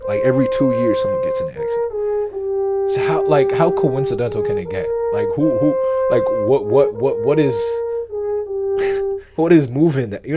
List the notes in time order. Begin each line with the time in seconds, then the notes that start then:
0.00 C5
1.55 A#4
1.90 G#4
2.31 G4
4.24 G#4
4.65 A#4
5.39 C5
6.55 G#4
6.94 A#4
8.09 G#4
8.45 G4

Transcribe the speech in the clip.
Like every two years, someone gets in an accident. So how like how coincidental can it get? Like who who like what what what what is what is moving that? You